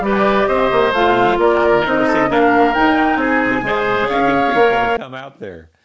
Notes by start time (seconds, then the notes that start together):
0.00 G3 G4 B4 D5
0.47 C4 C5 D#5
0.71 A#3
0.91 A3 F4 F5
1.37 A#3 A#4 D5
1.85 C4 D#4 D#5
2.06 A4
2.28 A#3 D4 A#4 F5
2.74 D#4 G5
3.16 C4 G#4 G#5
3.62 G#3 G#4 C5
4.08 C#4 C#5 F5
4.54 A#3 A#4